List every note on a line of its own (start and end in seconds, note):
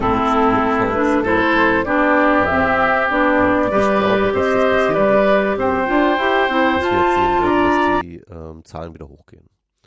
0.00 1.85 A3
0.00 0.93 C4
0.00 1.23 E4
0.00 0.89 A4
0.92 1.24 D4
0.92 1.23 B4
1.23 1.85 E4
1.23 1.84 A4
1.23 1.84 C5
1.84 2.47 B3
1.84 2.47 D4
1.84 3.70 G4
1.84 2.45 D5
2.45 3.09 C4
2.45 3.10 C4
2.45 3.07 E5
3.09 3.71 B3
3.09 3.70 D4
3.09 4.33 D5
3.70 4.32 G3
3.70 5.85 G4
3.70 4.32 B4
4.32 4.94 C4
4.32 4.93 C5
4.32 4.94 D#5
4.93 5.57 G3
4.93 5.55 B4
4.93 5.56 D5
5.57 5.87 C4
5.57 7.42 C5
5.57 6.83 G5
5.85 6.18 D4
5.85 6.16 F4
6.18 6.48 E4
6.18 6.49 G4
6.48 6.79 C4
6.48 6.78 E4
6.78 8.01 F4
6.78 7.42 F4
6.78 7.44 A5
7.42 8.01 D4
7.42 8.01 D5
7.42 8.01 A#5